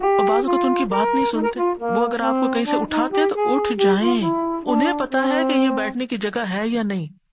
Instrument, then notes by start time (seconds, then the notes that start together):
saxophone
0.00 G4
0.43 F4
0.90 A#4
1.33 D#4
1.42 A#4
1.54 F4
1.78 A#3
2.20 C4
2.64 D4
2.88 D#4
3.10 G4
3.31 G#4
3.75 G4
3.97 F4
4.18 E4
4.62 D4
5.08 C4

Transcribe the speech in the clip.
اور بعض کو تو ان کی بات نہیں سنتے۔ وہ اگر آپ کو کہیں سے اٹھاتے تو اٹھ جائیں۔ انہیں پتا ہے کہ یہ بیٹھنے کی جگہ ہے یا نہیں۔